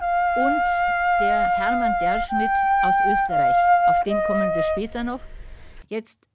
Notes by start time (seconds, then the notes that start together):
0.00 F5
2.27 G5
3.28 F5
4.06 D#5